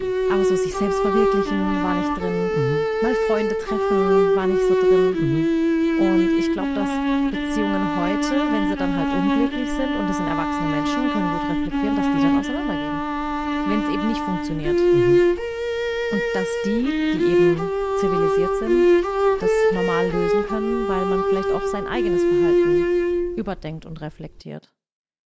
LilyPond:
\new Staff \with { instrumentName = "viola" } { \time 4/4 \tempo 4 = 82 fis'4 g'4 d'4 a'4~ | a'4 g'4 fis'4 e'4~ | e'4 cis'4 d'2 | cis'4 d'2. |
cis'4 d'2. | f'4 ais'2 dis'8 f'8 | g'4. f'8 g'8 a'8 ais'8 gis'8 | g'2 f'2 | }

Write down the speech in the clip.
Aber so sich selbst verwirklichen war nicht drin. Mal Freunde treffen war nicht so drin. Und ich glaube, dass Beziehungen heute, wenn sie dann halt unglücklich sind und das sind erwachsene Menschen, können gut reflektieren, dass die dann auseinandergehen. Wenn es eben nicht funktioniert. Und dass die, die eben zivilisiert sind, das normal lösen können, weil man vielleicht auch sein eigenes Verhalten überdenkt und reflektiert.